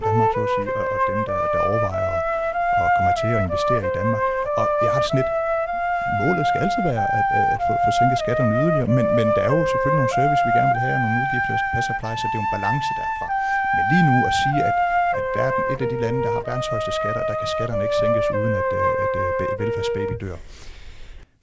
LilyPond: \new Staff \with { instrumentName = "flute" } { \time 4/4 \tempo 4 = 95 a'8 b'8 c''4 d''4 e''4 | f''4 e''8 d''8 c''4 d''4 | e''4 f''2 g''4 | f''4 dis''4 d''4 c''4 |
f''4 g''2 a''4~ | a''4 g''2 f''4 | c''4 ais'4 dis''2 | d''4 c''2 ais'4 | }